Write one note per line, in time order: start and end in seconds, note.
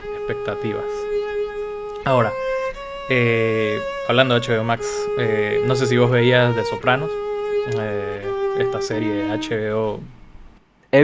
0.00 2.05 G#4
2.05 2.73 C5
2.74 4.76 C#5
4.76 6.13 G#4
6.13 6.81 A#4
6.81 8.18 G#4
8.22 8.89 G4
8.89 9.58 D#4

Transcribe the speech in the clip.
expectativas. Ahora, eh, hablando de HBO Max, eh, no sé si vos veías de Sopranos. Esta serie de HBO. He